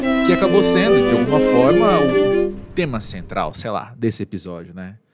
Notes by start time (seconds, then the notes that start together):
0.00 C4 E4 E5
0.41 F3 A4 D5
0.85 G3 B3 G4
1.06 F4
1.24 G#3 C4 D#4 C5
1.67 F3 F4 G#4 D5
1.85 D#4
2.09 G3 D4 G4
2.31 F4